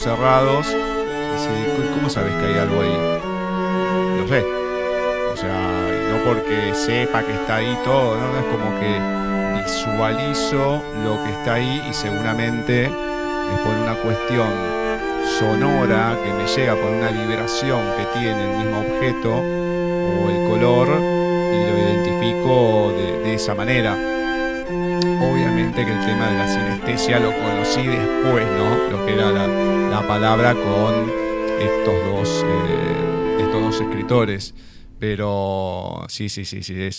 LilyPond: <<
  \new Staff \with { instrumentName = "violin" } { \time 4/4 \tempo 4 = 56 e''4 fis''4 e''8 d''8 cis''4 | d''4 e''4 fis''2 | e''2 fis''2 | a''4 g''2 f''8 g''8~ |
g''2 a''2~ | a''2 g''4 a''4 | g''4 f''4 e''4 d''4 | e''8 d''8 c''4 b'8 a'4. | }
  \new Staff \with { instrumentName = "violin" } { \time 4/4 a'2 gis'4 ais'4 | b'4 a'2 b'4~ | b'4 a'2. | d''2 g'4 c''4 |
d''4 c''2.~ | c''1 | b'4 a'4 g'8 a'8 b'4~ | b'4. a'8 gis'4 e'4 | }
  \new Staff \with { instrumentName = "viola" } { \time 4/4 cis'4 d'8 cis'8 b4 fis'4~ | fis'4 e'4 d'2~ | d'4 cis'4 d'2 | f'2 e'4 f'4~ |
f'4 e'4 f'2~ | f'2 e'4 f'8 e'8 | d'4 c'8 d'8 e'8 fis'8 g'8 f'8 | e'2 d'8 c'4. | }
  \new Staff \with { instrumentName = "cello" } { \time 4/4 a4 d4 e4 fis4 | b4 cis'4 d'8 cis'8 b8 a8 | g4 a4 d2 | d'4 ais8 a8 ais8 g8 a4 |
ais4 c'4 f2~ | f4 a4 c'4 f4 | g4 a8 b8 c'4 g4 | gis4 a4 e4 a,4 | }
>>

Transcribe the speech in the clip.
cerrados y si, ¿cómo sabes que hay algo ahí? Lo sé. O sea, y no porque sepa que está ahí todo, no, no es como que visualizo lo que está ahí y seguramente es por una cuestión sonora que me llega por una vibración que tiene el mismo objeto o el color y lo identifico de, esa manera. Obviamente que el tema de la sinestesia lo conocí después, ¿no? Lo que era la, palabra con estos dos, eh, estos dos escritores. Pero sí, sí, sí, sí.